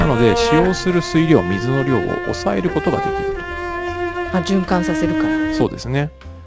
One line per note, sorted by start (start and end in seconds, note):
0.00 0.65 A#3
0.66 2.66 F4
2.69 3.35 G4
3.35 4.68 F4
4.68 5.64 D#4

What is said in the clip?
なので使用する水量水の量を抑えることができると。あ循環させるから。そうですね